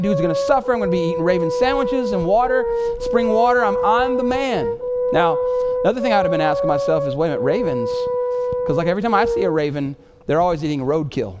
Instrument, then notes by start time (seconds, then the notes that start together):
horn
0.00 C#5
0.61 B4
2.40 A#4
2.97 B4
4.48 A#4
4.79 B4
5.97 C#5
7.20 B4
9.00 A#4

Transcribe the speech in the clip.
Dude's going to suffer. I'm going to be eating raven sandwiches and water, spring water. I'm, I'm the man. Now, another thing I would have been asking myself is wait a minute, ravens? Because, like, every time I see a raven, they're always eating roadkill.